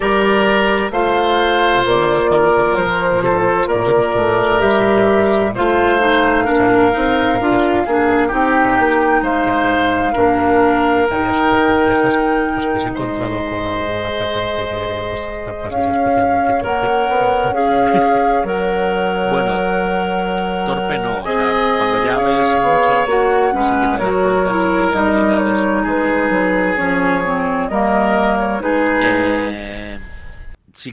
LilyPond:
<<
  \new Staff \with { instrumentName = "flute" } { \time 4/4 \tempo 4 = 65 d''4 f''4 d''4 c''4 | d''4 e''4 f''2~ | f''4 g''4 f''2 | g''2 dis''2~ |
dis''4 f''4 fis''4 f''4 | fis''2. gis''4 | f''4 fis''4 cis''4 dis''8 cis''8 | b'4 cis''4 dis''8. cis''16 b'4 | }
  \new Staff \with { instrumentName = "oboe" } { \time 4/4 ais'4 c''4. ais'4 a'8 | ais'2 c''4 ais'4~ | ais'8 gis'8 g'4 c''4 ais'4~ | ais'2 c''2~ |
c''4 cis''2.~ | cis''2. dis''4 | cis''4. b'8 ais'2 | gis'2 ais'4 gis'4 | }
  \new Staff \with { instrumentName = "clarinet" } { \time 4/4 g'4 f'2.~ | f'4 g'4 f'8 dis'8 d'8 dis'8 | f'8 d'8 dis'2 d'4 | dis'2. gis'4~ |
gis'2 ais'4 gis'4 | ais'2. gis'4~ | gis'4 fis'8 cis'8 fis'8 e'8 dis'4~ | dis'4 cis'8 c'8 ais4 dis'4 | }
  \new Staff \with { instrumentName = "bassoon" } { \time 4/4 g4 a4 ais4 f4 | ais8 a8 g4 a4 ais8 c'8 | d'8 ais8 c'8 ais8 gis4 ais4 | dis2 gis2~ |
gis4 cis'4 ais8 b8 cis'4 | fis2. c'4 | cis'8 b8 ais8 gis8 fis4 g4 | gis8 fis8 f4 g4 gis4 | }
>>